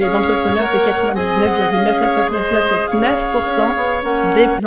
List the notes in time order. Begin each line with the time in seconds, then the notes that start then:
0.00 C#4 G#4 C#5 F5
0.57 A#3 A#4 F#5
1.14 C4 G#4 D#5 G#5
1.44 F#5
1.71 C#4 F5
2.01 C#5
2.27 G#3 C5
2.34 D#5
2.87 C#3 C#5 F5
3.45 C#4
3.76 B3
4.02 A#3 C#4 F#5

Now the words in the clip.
les entrepreneurs, c'est 99,99999% des